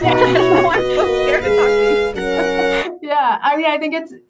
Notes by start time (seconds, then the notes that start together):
0.00 B2 D#4 F#4 B4
0.34 E4 C#5
0.71 B3 F#4 B4 D#5
1.05 A#3
1.41 G#3 G#4 F5
2.13 F#3 C#4 A#4 F#5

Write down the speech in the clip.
Yeah. no, I'm so scared of talking. yeah, I mean, I think it's